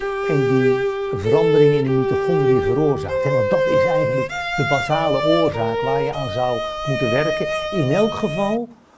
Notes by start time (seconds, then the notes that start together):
0.00 G4
1.24 A4
1.86 G4
3.08 C5
4.29 F5
4.89 D5
5.52 A#4
6.12 D#5